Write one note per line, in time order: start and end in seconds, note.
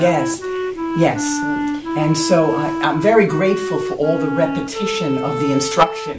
0.00 0.36 E4
0.37 0.73 F#4
0.73 1.09 E4
1.11 1.81 D4
1.81 3.24 E4
3.24 3.96 F#4
3.97 4.70 C#4
4.71 6.15 A4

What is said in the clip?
Yes, yes. Mm. And so I, I'm very grateful for all the repetition of the instruction.